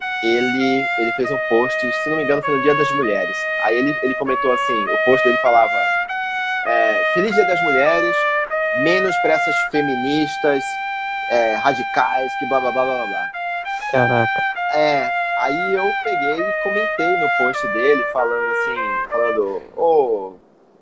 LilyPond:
\new Staff \with { instrumentName = "trumpet" } { \time 4/4 \tempo 4 = 99 fis''4 f''4 dis''2 | cis''4 dis''2 cis''4 | dis''4 f''4 fis''4 dis''4 | f''4 d''4 dis''4 f''4 |
g''1~ | g''2 f''8 g''16 gis''16 g''4 | f''2 g''8 f''8 dis''4 | f''4 d''4 ais'4 c''8 d''8 | }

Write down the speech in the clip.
ele, ele fez um post, se não me engano, foi no Dia das Mulheres. Aí ele, ele comentou assim: o post dele falava: é, Feliz Dia das Mulheres, menos para essas feministas é, radicais que blá blá blá blá blá. Caraca. É, Aí eu peguei e comentei no post dele, falando assim, falando, ô,